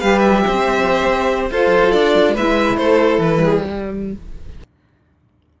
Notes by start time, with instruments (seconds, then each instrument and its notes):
0.00 cello G3, saxophone G4, violin B4 F5
0.19 violin E5
0.46 cello C4, violin C5
1.50 cello F4, saxophone F4, violin A4 C5
1.91 cello D4, violin D5
2.34 cello G#3, saxophone E4, violin B4 E5
2.77 cello A3, violin A4 C5
3.18 cello E3, violin B4
3.43 violin G#4